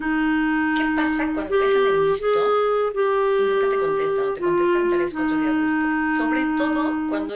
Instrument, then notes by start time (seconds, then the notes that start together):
clarinet
0.00 D#4
1.48 G4
2.19 G#4
2.94 G4
4.38 F4
5.11 D#4